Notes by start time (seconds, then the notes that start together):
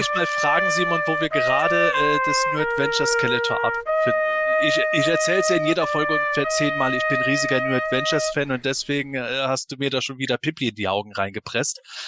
0.00 D5
1.30 D#5
1.62 D5
1.93 C5
2.58 A#4
3.85 D#5
5.79 D5
6.43 D#5